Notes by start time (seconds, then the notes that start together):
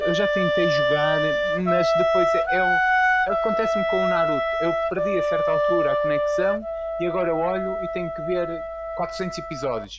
0.00 D5
1.65 E5
2.46 F#5
3.27 E5
4.95 D5
6.59 E5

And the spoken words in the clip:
Eu já tentei jogar, mas depois é, é, é acontece-me com o Naruto. Eu perdi a certa altura a conexão e agora eu olho e tenho que ver 400 episódios.